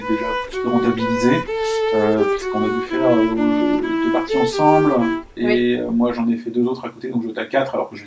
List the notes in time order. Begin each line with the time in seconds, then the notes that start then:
0.00 B4
0.52 F#4
0.98 B4
1.46 A4
2.16 G4
2.41 F#4
2.89 E4
3.36 D4
3.82 E4
4.28 A4
4.52 G4
4.99 E4